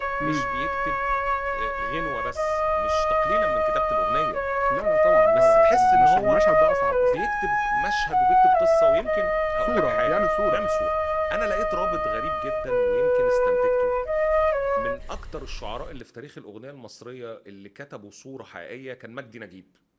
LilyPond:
\new Staff \with { instrumentName = "flute" } { \time 4/4 \tempo 4 = 128 cis''1~ | cis''4 dis''2.~ | dis''4~ dis''16 cis''4 dis''4 e''8.~ | e''16 fis''4 dis''4 cis''8 b'8 gis''8.~ |
gis''4~ gis''16 fis''4 e''4 dis''8.~ | dis''1~ | dis''2. b'4~ | b'2 dis''4 cis''4 | }